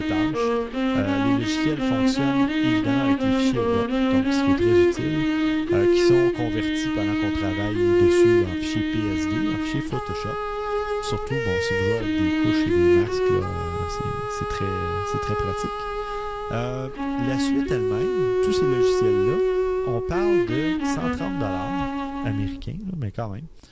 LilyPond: \new Staff \with { instrumentName = "viola" } { \time 4/4 \tempo 4 = 85 dis'8 ais8 c'8 cis'8 dis'8 c'8 cis'8 dis'8 | cis'8 c'8 ais8 c'8 cis'8 f'8 dis'4 | f'4 dis'2 f'4 | dis'2 gis'2 |
ais'4 dis'4 f'8 fis'8 gis'4~ | gis'1 | cis'4 fis'2.~ | fis'8 f'8 dis'8 cis'16 b16 cis'2 | }